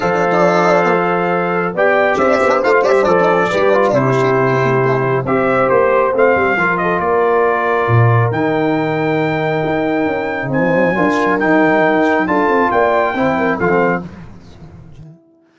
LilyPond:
<<
  \new Staff \with { instrumentName = "trumpet" } { \time 4/4 \tempo 4 = 137 f''1 | g''4 e''4 f''8 e''8 d''4~ | d''4 c''2. | e''4 c''4 f''4. dis''8 |
d''2. g''4~ | g''1 | gis''2 g''2 | a''4 g''2 f''4 | }
  \new Staff \with { instrumentName = "horn" } { \time 4/4 c''1 | d''4 c''2. | b'4 g'2. | c''2. ais'8 a'8 |
ais'1~ | ais'1 | c''4 ais'2. | a'4 d''4 c''8 ais'8 a'4 | }
  \new Staff \with { instrumentName = "trombone" } { \time 4/4 a'1 | g'2 f'8 g'8 a'4 | g'8 f'8 e'2. | g'2 c'4 f'4~ |
f'2. dis'4~ | dis'1~ | dis'4 f'4 dis'2 | f'2 e'4 f'16 c'8. | }
  \new Staff \with { instrumentName = "tuba" } { \time 4/4 f1 | b4 c'8 b8 a8 g8 f4 | g4 c2. | c'4 ais4 a8 g8 f4 |
ais2 ais,4 dis4~ | dis2 dis'4 cis'4 | c'4 d'4 dis'2 | d'8 c'8 ais4 c'4 f4 | }
>>